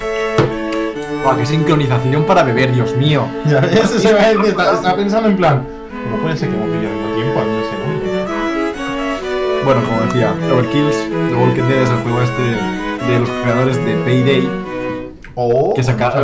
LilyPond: <<
  \new Staff \with { instrumentName = "violin" } { \time 4/4 \tempo 4 = 127 e''4 cis''4 fis''2 | e''1~ | e''1~ | e''2~ e''8 cis''4.~ |
cis''4 d''8 e''4 fis''8 e''8 d''8~ | d''8 e''4. d''8 cis''4 b'8~ | b'8 e''4 fis''2 e''8 | dis''8 e''8 cis''2 b'4 | }
  \new Staff \with { instrumentName = "violin" } { \time 4/4 cis''4 a'2.~ | a'1~ | a'1~ | a'8 b'4 gis'4 a'4.~ |
a'4. b'8 gis'8 cis''4 b'8~ | b'4. a'8 gis'8 a'4 gis'8 | a'8 b'4 cis''4 ais'8 b'8 cis''8 | fis'4 gis'4 fis'2 | }
  \new Staff \with { instrumentName = "viola" } { \time 4/4 a'4 e'4 d'2 | cis'1~ | cis'1~ | cis'8 b4 e'2~ e'8~ |
e'8 fis'4 e'4 cis'4 fis'8~ | fis'8 b4 e'2~ e'8~ | e'2~ e'8 dis'4 cis'8 | b4. ais16 gis16 ais4 dis'4 | }
  \new Staff \with { instrumentName = "cello" } { \time 4/4 a2 d2 | a1~ | a1~ | a8 gis4 fis8 e8 a4.~ |
a8 gis8 fis8 gis8 cis'8 ais4 b8 | a8 gis8 fis8 e4 a4 e8 | fis8 gis4 a8 gis8 fis8 gis8 ais8 | b4 e4 fis4 b,4 | }
>>